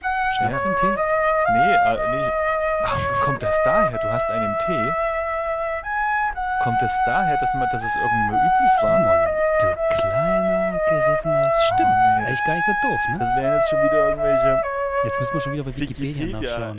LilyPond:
\new Staff \with { instrumentName = "flute" } { \time 4/4 \tempo 4 = 123 fis''4 cis''4 dis''4 f''4 | dis''2 cis''4 dis''4 | e''1 | gis''4 fis''2. |
gis''4 fis''4 e''4 dis''4 | e''2 dis''4 e''4 | fis''4 gis''2 fis''8 e''8 | dis''4 e''4 cis''2 | }